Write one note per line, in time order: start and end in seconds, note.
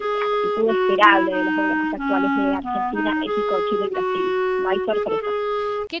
0.00 0.65 G#4
0.65 0.98 F#4
0.99 1.30 E4
1.30 1.95 D#4
1.96 2.61 C#4
2.61 2.92 B3
2.92 3.24 D#4
3.24 3.90 G#4
3.91 4.89 F#4
4.89 5.05 G#4
5.06 5.21 A4
5.21 5.87 G#4